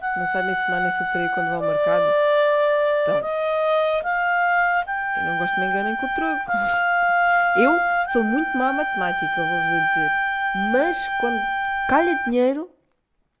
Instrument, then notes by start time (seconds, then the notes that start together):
clarinet
0.00 F#5
1.59 D5
3.21 D#5
4.02 F5
4.85 G5
6.47 F5
8.06 G5